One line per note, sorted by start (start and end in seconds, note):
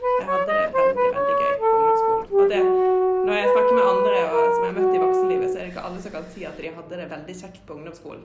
0.00 0.23 B4
0.25 0.46 C#5
0.46 0.69 D#5
0.72 0.93 C5
0.93 1.12 B4
1.12 1.56 C#5
1.56 2.24 A4
2.29 2.50 G4
2.50 3.40 F#4
3.40 4.28 B4
4.28 4.72 A#4
4.72 5.62 F#4